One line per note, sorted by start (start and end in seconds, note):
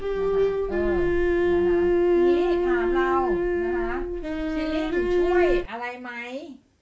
0.00 0.70 G4
0.70 4.22 F4
4.22 4.92 D#4
4.92 5.62 F4